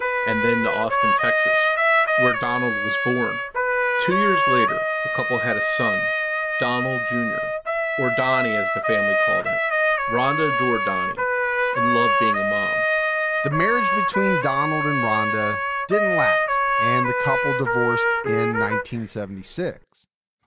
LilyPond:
\new Staff \with { instrumentName = "trumpet" } { \time 4/4 \tempo 4 = 102 b'4. cis''8 dis''4 e''8 dis''8 | cis''2 b'4 cis''4 | dis''1~ | dis''4 e''2 dis''4 |
e''8 dis''8 cis''2 b'4 | cis''4 dis''2 cis''4 | b'8 cis''2~ cis''8 dis''4 | cis''4 b'4 ais'4 gis'8 ais'16 b'16 | }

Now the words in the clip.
and then to Austin, Texas, where Donald was born. Two years later, the couple had a son, Donald Jr., or Donnie as the family called him. Rhonda adored Donnie and loved being a mom. The marriage between Donald and Rhonda didn't last, and the couple divorced in 1976.